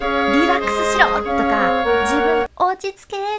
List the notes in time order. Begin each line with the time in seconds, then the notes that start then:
0.00 C#4 G#4 C#5 F5
0.59 G#3 C5 D#5
1.24 C#4 C#5 F5
1.56 C4
1.84 A#3 A#4 F#5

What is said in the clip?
リラックスしろとか自分落ち着けっ